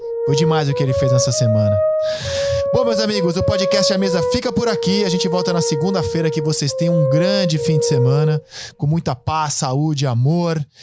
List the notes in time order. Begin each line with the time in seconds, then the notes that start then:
0.00 A#4
0.67 B4
0.86 C#5
1.30 D#5
2.21 C#5
3.11 B4
3.33 C#5
3.98 B4
4.43 A#4
6.67 C5
7.55 A#4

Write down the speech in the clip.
foi demais o que ele fez nessa semana. Bom, meus amigos, o podcast A Mesa fica por aqui. A gente volta na segunda-feira. Que vocês tenham um grande fim de semana, com muita paz, saúde, amor